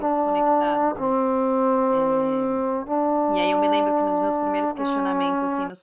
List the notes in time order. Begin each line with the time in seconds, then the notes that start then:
0.00 D4
0.98 C4
2.86 D4
4.75 C#4